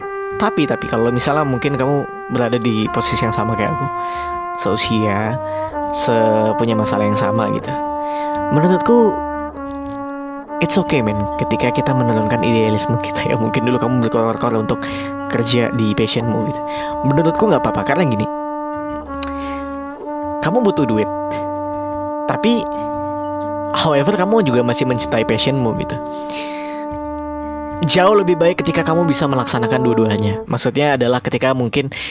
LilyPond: \new Staff \with { instrumentName = "trombone" } { \time 4/4 \tempo 4 = 63 g'2. f'4~ | f'4. dis'8 d'4 c'4 | d'2 cis'4 d'4~ | d'2. cis'4~ |
cis'4 d'2. | cis'4 d'2.~ | d'1~ | d'2 cis'4 a4 | }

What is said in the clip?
tapi tapi kalau misalnya mungkin kamu berada di posisi yang sama kayak aku, seusia, sepunya masalah yang sama gitu. Menurutku it's okay men ketika kita menurunkan idealisme kita ya mungkin dulu kamu berkoror-koror untuk kerja di passionmu gitu. Menurutku nggak apa-apa karena gini, kamu butuh duit, tapi However, kamu juga masih mencintai passionmu gitu. Jauh lebih baik ketika kamu bisa melaksanakan dua-duanya. Maksudnya adalah ketika mungkin